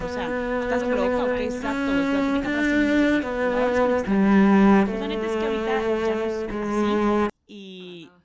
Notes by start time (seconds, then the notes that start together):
0.00 B3
1.62 C#4
2.44 D4
3.22 B3
4.07 G3
4.86 A3
6.50 G#3